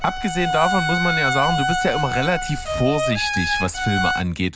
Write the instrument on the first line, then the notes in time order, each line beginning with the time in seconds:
violin
0.00 F#5
2.65 D#5
3.14 G#5
3.74 F#5